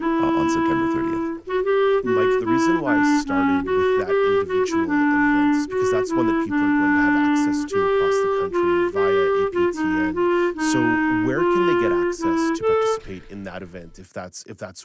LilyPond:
\new Staff \with { instrumentName = "clarinet" } { \time 4/4 \tempo 4 = 148 e'2.~ e'8 fis'8 | g'4 fis'4 e'4 d'4 | cis'4 fis'4 g'4 fis'8 e'8 | d'2 fis'4 e'4 |
d'2. g'4~ | g'4 f'4 g'4. f'8 | dis'4 f'4 dis'2 | f'2 e'4 a'4 | }